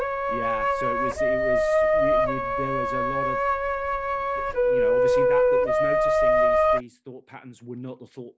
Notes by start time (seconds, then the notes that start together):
0.00 C#5
1.15 D#5
2.26 C#5
4.53 B4
5.65 D#5